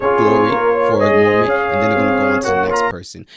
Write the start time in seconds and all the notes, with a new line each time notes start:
0.00 C#4 F4 G#4 C#5
0.25 C4
0.48 A#3 A#4
0.72 C#5
0.99 G#3 G#4 D#5
1.24 C5
1.44 C#4 C#5 F5
1.95 C4
2.43 A#3 F#4 F#5
2.70 F4 A#5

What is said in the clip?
glory for a moment and then they're going to go on to the next person.